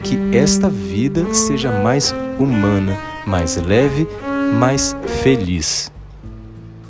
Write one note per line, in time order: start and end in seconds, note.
0.00 1.23 G3
1.23 1.61 A3
1.61 2.02 B3
2.04 2.45 C4
2.51 2.86 D4
2.86 3.27 D#4
3.27 3.68 C4
3.69 4.20 G#3
4.20 5.02 C#4
5.05 5.45 A#3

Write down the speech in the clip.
que esta vida seja mais humana, mais leve, mais feliz.